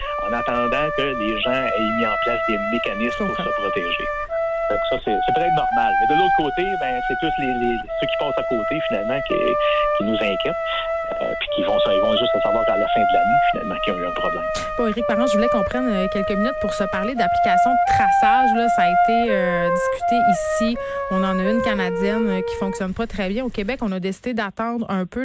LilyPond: \new Staff \with { instrumentName = "flute" } { \time 4/4 \tempo 4 = 84 d''2 e''2 | d''2 e''4 fis''4 | g''4 fis''2 e''4~ | e''4 d''4 e''2 |
d''4 e''4 f''4 dis''4~ | dis''4 d''4 dis''2 | f''4 g''4 f''4 c''4 | f''8 dis''8 cis''4 c''8 ais'4. | }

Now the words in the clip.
en attendant que les gens aient mis en place des mécanismes pour se protéger. Ça, c'est peut-être normal. Mais de l'autre côté, ben, c'est tous les, ceux qui passent à côté, finalement, qui, nous inquiètent. Euh, puis qui vont, ils vont juste savoir à la fin de l'année, finalement, qu'il y a eu un problème. Bon, Éric Parent, je voulais qu'on prenne euh, quelques minutes pour se parler d'applications de traçage. Là, ça a été euh, discuté ici. On en a une canadienne qui fonctionne pas très bien. Au Québec, on a décidé d'attendre un peu.